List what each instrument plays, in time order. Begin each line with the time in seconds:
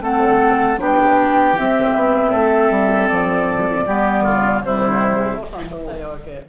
0.00 bassoon A3, clarinet C4, oboe A4, flute F#5
0.77 bassoon B3, clarinet D4, oboe G4, flute G5
1.57 clarinet C4, bassoon C4, flute E5
1.94 bassoon B3
2.30 bassoon A3, oboe A4
2.70 bassoon G3
3.08 bassoon F3, flute D5
3.85 bassoon G3, clarinet B3, oboe G4
4.23 oboe F4
4.62 bassoon C3, clarinet G3, oboe E4, flute C5